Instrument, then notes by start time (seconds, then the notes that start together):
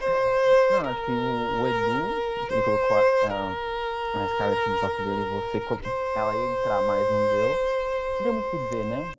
violin
0.00 C5
0.84 A#4
2.49 C5
3.29 A#4
5.83 C5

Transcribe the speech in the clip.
Não, acho que o, o Edu, ele colocou a, a- a Scarlett no toque dele, você ela ia entrar, mas não deu. Não tem muito o que dizer, né?